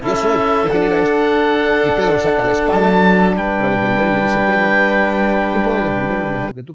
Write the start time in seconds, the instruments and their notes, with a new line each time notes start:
0.00 cello C#4, trombone E4, violin A4, oboe E5
0.70 cello D4, trombone D4, oboe F#5
2.71 cello F#3, oboe A5
3.35 cello G3, violin B4, oboe G5